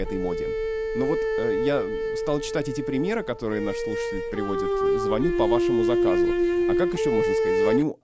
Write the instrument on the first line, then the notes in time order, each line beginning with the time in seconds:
viola
0.04 A4
3.50 A#4
4.34 G4
5.21 F4
6.94 A4